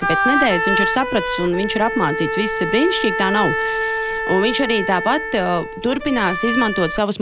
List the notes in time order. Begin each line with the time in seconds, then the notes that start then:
0.00 G4
0.48 A4
0.99 B4
1.51 A4
5.99 D5